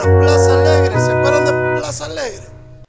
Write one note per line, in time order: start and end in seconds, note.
0.00 0.92 F#2
0.00 0.91 A#3
0.00 0.91 C#4
0.00 0.93 F#4
0.92 1.84 B2
0.92 1.83 D#4
0.92 1.84 F#4
0.92 1.84 B4